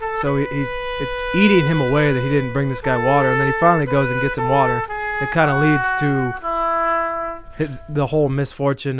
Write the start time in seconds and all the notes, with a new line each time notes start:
0.00 A4
0.25 B4
2.83 A4
3.86 B4
4.37 A4
4.88 G#4
5.38 F#4
6.41 E4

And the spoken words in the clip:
So he, he's it's eating him away that he didn't bring this guy water, and then he finally goes and gets him water. That kind of leads to his, the whole misfortune